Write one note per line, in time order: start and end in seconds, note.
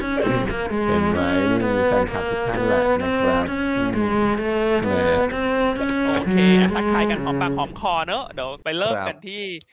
0.00 0.22 C#4
0.22 0.45 C4
0.50 0.69 A#3
0.69 1.15 G#3
1.15 1.60 C#4
1.60 2.06 B3
2.07 2.53 A#3
2.55 3.00 B3
3.00 3.46 C4
3.46 3.93 C#4
3.93 4.38 G#3
4.38 4.83 A3
4.83 5.29 B3
5.31 5.76 C4
5.76 6.22 C#4
6.25 6.68 F#3
6.68 7.15 G#3
7.16 7.62 C#3